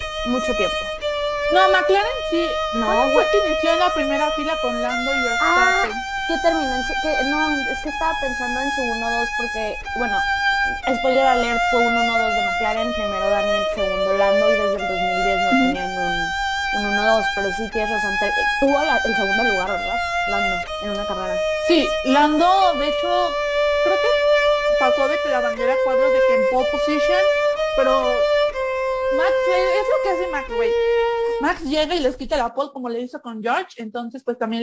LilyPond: \new Staff \with { instrumentName = "violin" } { \time 4/4 \tempo 4 = 61 dis''4 d''4 dis''2~ | dis''4 f''4 g''2 | gis''2 g''4 f''4~ | f''4 dis''4 d''4 f''4 |
g''2 gis''4 g''4 | f''4 dis''2 d''4~ | d''2 c''4 d''4 | dis''8 d''8 c''2 ais'4 | }